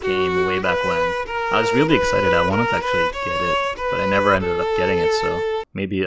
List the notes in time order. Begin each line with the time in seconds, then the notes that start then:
0.02 F#4
0.63 B4
1.26 A#4
1.88 B4
2.50 A#4
2.81 B4
3.12 C#5
3.77 B4
4.39 A4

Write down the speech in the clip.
game way back when, I was really excited. I wanted to actually get it, but I never ended up getting it. So maybe